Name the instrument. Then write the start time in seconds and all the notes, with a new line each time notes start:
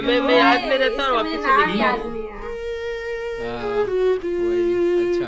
viola
0.02 C#4
0.60 G#4
2.42 A#4
3.60 G#4
3.87 F#4
4.22 F4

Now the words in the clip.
मैं मैं याद में रहता हूँ मुझे वापस से नाम हूँ है हाँ, वही अच्छा